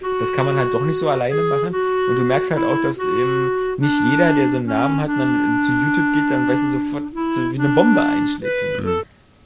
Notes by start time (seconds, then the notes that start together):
0.01 F#4
1.27 G#4
1.69 F#4
2.52 E4
2.96 F#4
3.78 D4
4.63 C#4
5.04 D4
7.13 E4
7.55 D4
8.41 B4
8.83 A4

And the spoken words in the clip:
Das kann man halt doch nicht so alleine machen. Und du merkst halt auch, dass eben nicht jeder, der so einen Namen hat und dann zu YouTube geht, dann weißt du sofort so wie eine Bombe einschlägt. Und, Mhm.